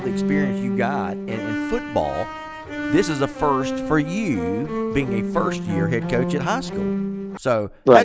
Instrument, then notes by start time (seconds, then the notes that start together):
double bass
0.00 G3
1.35 D4
2.00 D#4
2.68 D4
3.34 C4
4.33 A#3
4.67 A3
5.05 G3
5.37 F3
5.70 E3
6.02 F3
6.68 G3